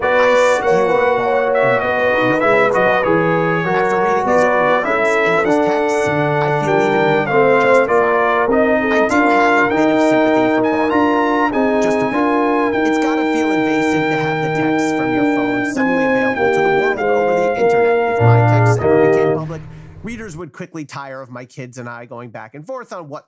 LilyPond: <<
  \new Staff \with { instrumentName = "trumpet" } { \time 4/4 \tempo 4 = 99 d''4 fis''4. e''8 dis''4 | e''8 dis''8 cis''2 d''4 | e''4 fis''2 g''4 | f''4 d''4 dis''4 f''4 |
g''4. gis''8 ais''4 gis''4~ | gis''4 g''2.~ | g''2 gis''4 g''4 | f''2. dis''4 | }
  \new Staff \with { instrumentName = "horn" } { \time 4/4 b'4 cis''8 b'8 cis''4 b'4~ | b'2 ais'4 b'4 | a'2. ais'4 | c''4 ais'4. a'8 ais'4~ |
ais'2. gis'4 | ais'1~ | ais'2 c''4 g'4 | c''4 ais'4. gis'8 g'4 | }
  \new Staff \with { instrumentName = "trombone" } { \time 4/4 fis'1 | e'8 fis'8 gis'4 fis'2 | e'4 d'2. | c'4 f'4 dis'4 f'4 |
dis'2 f'4 dis'4 | f'4 dis'2.~ | dis'1~ | dis'2 d'4 ais4 | }
  \new Staff \with { instrumentName = "tuba" } { \time 4/4 b4 ais2 b8 dis'8 | gis8 fis8 e4 fis4 b4 | cis'4 d'4 d4 g4 | a4 ais4 c'4 d'4 |
dis'2 d'4 c'4 | d'4 dis'2 dis4 | dis'4 d'4 c'4 ais4 | gis4 ais4 ais,4 dis4 | }
>>